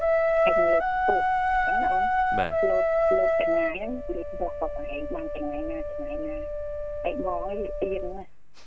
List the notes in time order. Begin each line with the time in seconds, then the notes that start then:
0.00 E5
0.79 F#5
2.49 E5
3.71 D5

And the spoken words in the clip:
ឯងលោកពោះចឹងណាអូនបាទលោកលោកថ្ងៃហ្នឹងលេខរបស់គាត់ឯងបានថ្ងៃណាថ្ងៃណាឯបងឯងអៀនណា